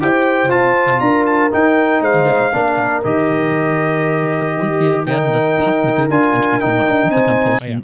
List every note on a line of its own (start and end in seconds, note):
0.00 0.47 E4
0.00 0.49 G4
0.00 1.03 C5
0.00 0.50 G5
0.47 0.98 F4
0.47 1.51 F4
0.47 0.99 A5
0.99 1.51 D4
0.99 2.01 A#4
0.99 1.25 A#5
1.25 1.51 A5
1.51 2.52 D#4
1.51 2.00 D#4
1.51 2.03 G5
2.00 2.51 G#3
2.00 2.52 C5
2.00 3.03 F5
2.52 3.03 A#3
2.52 3.03 D4
2.52 4.55 A#4
3.03 5.57 D#3
3.03 5.07 G4
3.03 5.05 D#5
4.58 5.08 G4
5.05 6.09 D#4
5.05 7.11 A#4
5.05 6.07 G5
5.57 6.08 D#4
6.10 6.61 D4
6.10 6.60 F4
6.10 6.60 G#5
6.60 7.59 D#4
6.60 6.87 D#4
6.60 7.10 G5
6.87 7.10 D4
7.10 7.59 C4
7.10 7.59 C5
7.10 7.59 G#5